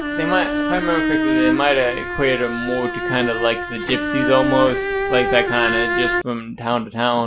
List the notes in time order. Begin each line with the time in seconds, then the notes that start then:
0.00 D4
0.79 D#4
1.54 F4
3.91 D4
4.69 G4
5.46 F4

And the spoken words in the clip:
They might, if I remember correctly, they might have equated more to kind of like the gypsies, almost like that kind of just from town to town.